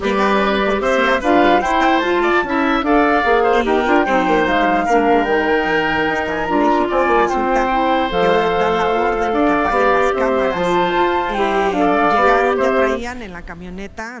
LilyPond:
<<
  \new Staff \with { instrumentName = "flute" } { \time 4/4 \tempo 4 = 148 d''2 e''4 f''4 | g''4 a''2 f''4~ | f''4 g''2 f''4~ | f''4 g''2~ g''8 gis''8 |
ais''4 gis''4 g''2 | f''1~ | f''4 e''4 a''2 | g''4 f''2 e''4 | }
  \new Staff \with { instrumentName = "oboe" } { \time 4/4 b'2 c''4 b'4 | c''4. d''8 e''4 d''4~ | d''8 c''8 ais'4 c''2 | ais'1~ |
ais'4 d''4 c''2~ | c''2. d''4~ | d''4 c''2.~ | c''4 d''2 c''4 | }
  \new Staff \with { instrumentName = "clarinet" } { \time 4/4 g'2. f'4 | e'4 f'4 e'4 a'4 | gis'4 g'8 f'8 dis'2 | d'4 dis'2. |
f'2. e'4 | a'1 | g'2 f'2 | g'4 a'4 g'2 | }
  \new Staff \with { instrumentName = "bassoon" } { \time 4/4 g2 c'4 d'4 | e'4 f'4 cis'4 d'4 | ais4 dis'8 d'8 c'8 ais8 gis4 | ais4 dis2 dis'4 |
d'4 c'8 ais8 c'2 | f2 f'4 d'4 | b4 c'4 f4 f'4 | e'4 d'4 b4 c'4 | }
>>